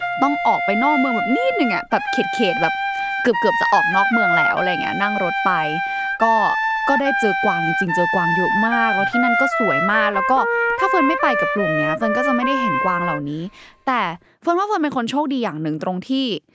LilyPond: \new Staff \with { instrumentName = "trumpet" } { \time 4/4 \tempo 4 = 145 f''1~ | f''8 g''16 gis''16 g''2. | ais''4 gis''8 g''8 f''4 g''4~ | g''2. a''4~ |
a''4 g''2 a''4~ | a''4 g''4 f''4 e''4 | d''8 c''8 ais'4 c''4 d''4 | dis''4 d''4 c''2 | }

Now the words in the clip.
ต้องออกไปนอกเมืองแบบนิดนึงอะแบบเขตเขตๆแบบเกือบเกือบจะออกนอกเมืองแล้วอะไรเงี้ยนั่งรถไปก็ก็ได้เจอกวางจริงๆเจอกวางเยอะมาก แล้วที่นั่นก็สวยมาก แล้วก็ถ้าเฟิร์นไม่ไปกับกลุ่มเนี้ยเฟิร์นก็จะไม่ได้เห็นกวางเหล่านี้แต่เฟิร์นว่าเฟิร์นเป็นคนโชคดีอย่างหนึ่งตรงที่